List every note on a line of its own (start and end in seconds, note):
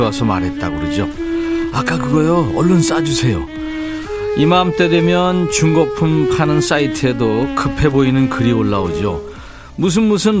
0.00 0.55 C#4
0.55 1.14 D4
1.17 1.73 E4
1.73 2.31 B3
2.31 3.47 E4
3.47 4.04 D#4
4.04 4.62 G#4
4.62 5.21 A4
5.23 6.10 G#4
6.10 6.39 F#4
6.41 6.70 F4
6.71 6.99 D#4
6.99 8.14 C#4
8.14 8.72 C4
8.72 9.31 G#3